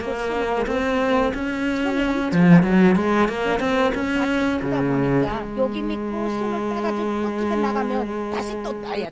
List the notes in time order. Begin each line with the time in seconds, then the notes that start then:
0.00 A#3
0.66 C4
1.34 C#4
2.32 F3
2.63 F#3
2.95 G#3
3.28 A#3
3.59 C4
3.94 C#4
4.62 C#3
5.28 G#3